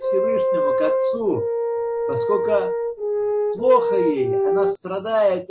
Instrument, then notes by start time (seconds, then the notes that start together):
horn
0.00 C5
1.25 A#4
2.97 G#4
3.58 A#4
4.16 G4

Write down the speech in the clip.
Всевышнему, к Отцу, поскольку плохо ей, она страдает